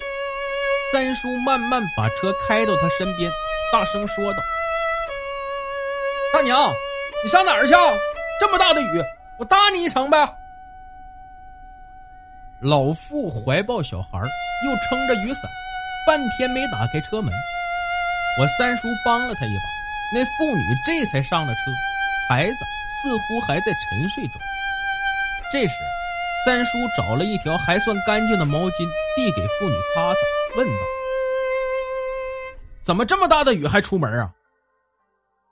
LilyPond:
\new Staff \with { instrumentName = "violin" } { \time 4/4 \tempo 4 = 59 cis''4 gis''4 cis''4 dis''4 | e''4 cis''2 d''4 | e''4 fis''2.~ | fis''2 f''4 fis''4~ |
fis''4 f''4. fis''8 gis''4~ | gis''4 g''4 gis''2 | g''4 f''2 g''8 f''8 | dis''4 d''4 c''2 | }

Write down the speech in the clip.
三叔慢慢把车开到他身边。大声说道：“大娘，你上哪儿去？这么大的雨，我搭你一程呗。”老妇怀抱小孩，又撑着雨伞，半天没打开车门。我三叔帮了他一把，那妇女这才上了车。孩子似乎还在沉睡中。这时，三叔找了一条还算干净的毛巾，递给妇女擦擦，问道。怎么这么大的雨还出门啊？